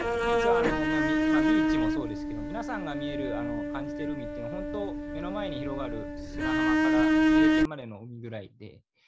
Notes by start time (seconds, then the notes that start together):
0.00 A#3
0.69 D#4
1.96 D4
6.40 D#4